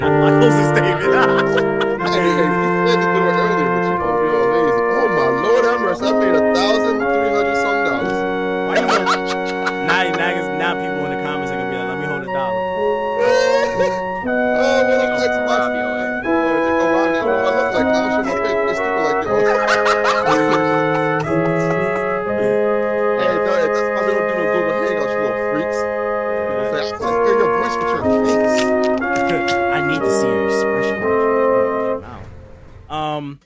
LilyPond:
<<
  \new Staff \with { instrumentName = "trumpet" } { \time 4/4 \tempo 4 = 60 ais'2 c''2 | d''2 dis''4 f''4 | fis''1~ | fis''16 ais''2 fis''4.~ fis''16~ |
fis''16 gis''4 fis''4 e''4 dis''8.~ | dis''16 fis''4 e''4 dis''4.~ dis''16~ | dis''2. cis''4 | dis''4 f''4 dis''2 | }
  \new Staff \with { instrumentName = "horn" } { \time 4/4 g'8 f'8 e'4 a'2 | ais'2 gis'2 | ais'1~ | ais'16 cis''2 dis''4.~ dis''16~ |
dis''16 b'4 cis''8 dis''8 gis'8 ais'8 c''8.~ | c''4~ c''16 cis''4 c''4.~ c''16~ | c''2. ais'4 | gis'8 fis'8 f'4 ais'4 c''4 | }
  \new Staff \with { instrumentName = "trombone" } { \time 4/4 d'4 c'8 ais8 f'2~ | f'2 dis'4 cis'4~ | cis'1~ | cis'16 fis'2.~ fis'8.~ |
fis'16 e'4. dis'8 e'8 fis'8 gis'8.~ | gis'16 a'4 gis'2~ gis'8.~ | gis'2. f'4 | dis'4 cis'2 c'4 | }
  \new Staff \with { instrumentName = "tuba" } { \time 4/4 d4 g4 f2 | ais2 c'4 cis'4 | fis1~ | fis8. gis8 ais8 fis8 b4.~ b16~ |
b16 e'4 ais8 c'8 cis'4 gis8.~ | gis16 dis4 e8 fis8 gis4.~ gis16~ | gis2. ais4 | c'4 cis'4 g4 a4 | }
>>